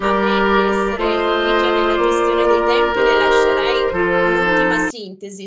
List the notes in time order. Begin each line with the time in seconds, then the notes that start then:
0.00 G3 G4 A#4 D5
0.97 A3 F4 C5 D#5
1.96 A#3 D5
2.46 A#4
2.94 D#3 G4 C5
3.92 F3 F4 A4
4.43 D#4